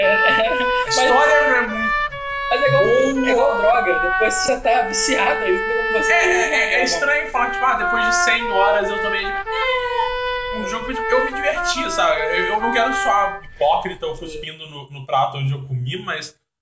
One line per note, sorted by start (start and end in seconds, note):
0.01 0.43 A4
0.45 0.86 B4
0.86 1.68 A4
1.68 2.10 D5
2.11 3.15 C#5
3.15 3.36 B4
3.37 3.73 A#4
3.73 4.57 F#4
4.63 7.33 A4
7.33 7.75 G4
7.78 8.38 F4
8.38 8.80 A#4
8.82 9.22 A4
9.22 9.43 G4
9.45 9.66 A4
9.66 10.91 B4
10.92 11.31 A4
11.31 11.52 G4
11.54 11.74 F4
11.74 12.15 E4
12.15 12.57 A4
12.59 13.42 G4